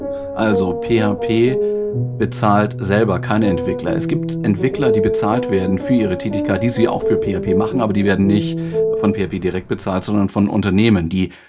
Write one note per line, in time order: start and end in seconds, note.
0.00 0.48 C#4
0.49 0.96 A#3
0.96 1.18 B3
1.18 1.42 A#3
1.46 1.93 G#3
1.93 3.38 B2
3.42 3.84 B3
3.84 4.57 E3
4.57 4.69 F#3
4.72 4.81 G#3
4.81 5.30 A3
5.30 5.78 B3
5.80 6.28 C#4
6.30 6.53 D4
6.53 6.75 C#4
6.75 6.99 B3
7.00 7.24 A3
7.24 7.45 G3
7.45 7.69 A3
7.70 8.19 F#3
8.23 8.71 E3
8.71 9.20 A3